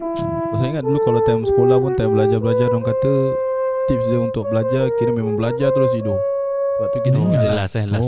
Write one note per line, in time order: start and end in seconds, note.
0.00 0.80 E4
0.83 1.42 A4
1.42 1.82 G4
1.82 1.99 F#4
1.99 2.39 G4
2.41 2.80 B4
2.80 4.40 C5
4.41 4.61 C#5
4.61 4.79 C5
4.79 5.19 A#4
5.20 5.40 G#4
5.42 5.59 A#4
5.59 5.98 C5
5.98 7.18 C#5
7.22 7.59 D#5